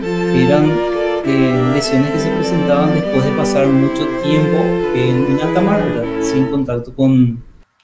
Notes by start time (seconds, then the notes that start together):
0.00 F3 F4 A4 A5
0.62 A#3 A#4 D5
0.93 A4
1.23 C4 E4 G4 E5
1.51 A#3 D4
1.81 A3 C4 A4
2.13 G3
2.42 F3 D5
3.03 G3 B3 G4
3.62 C3 E4 C5
4.20 F3 F4 A4
4.81 D3 B4
5.40 E3 E4 G#4
5.76 D4
6.00 A2 C#4 E4 A4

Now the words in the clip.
Eran lesiones que se presentaban después de pasar mucho tiempo en, alta mar, ¿verdad? Sin contacto con,